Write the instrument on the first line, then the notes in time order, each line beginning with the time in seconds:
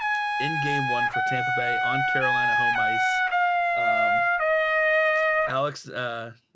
trumpet
0.00 G#5
1.13 F#5
2.21 G#5
2.74 F#5
3.30 F5
4.39 D#5